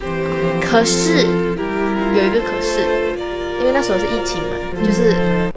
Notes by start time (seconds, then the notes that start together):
0.00 E3 C4 G4 C5
0.80 F3 F4 A4
1.56 G3 E4 G4 A#4
2.00 F4
2.35 A3 F4 A4 C5
3.15 A#3 A#4 D5
4.71 F3 A4 C5
5.17 D#4